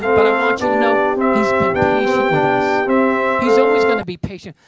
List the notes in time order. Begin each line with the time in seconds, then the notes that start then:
0.00 A3 C4 A4 F5
0.59 B3 D4 G4 D5
1.16 C4 E5
1.73 B3 D4 G5
2.03 C4
2.33 D4
2.86 C4 E5
3.43 A3 A4 F5